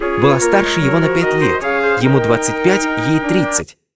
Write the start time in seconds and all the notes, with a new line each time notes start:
0.00 C#4 F4 G#4 C#5
0.20 B3
0.40 A#3 A#4
0.62 G#3
0.80 F#3 F#4
0.99 F3
1.20 D#3 D#5
1.40 C5
1.60 C#3 G#4 C#5 F5
1.82 C5
2.00 D#3 D#4 A#4 G5
2.81 D#4
3.22 D4
3.41 D4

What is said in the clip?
была старше его на пять лет. Ему 25, ей 30.